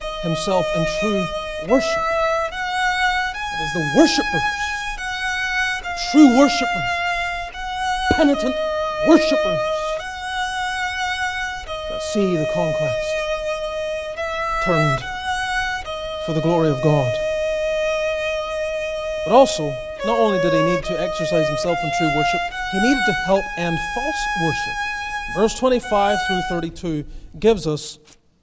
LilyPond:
\new Staff \with { instrumentName = "violin" } { \time 4/4 \tempo 4 = 72 dis''2 e''4 fis''4 | gis''2 fis''4 f''4~ | f''4 fis''4 dis''2 | fis''2 dis''2~ |
dis''4 e''4 fis''4 dis''4~ | dis''1 | cis''4 dis''4 f''4 fis''4 | gis''2. fis''4 | }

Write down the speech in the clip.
himself in true worship. It is the worshippers, the true worshippers, penitent worshippers, that see the conquest turned for the glory of God. But also, not only did he need to exercise himself in true worship, he needed to help end false worship. Verse 25 through 32 gives us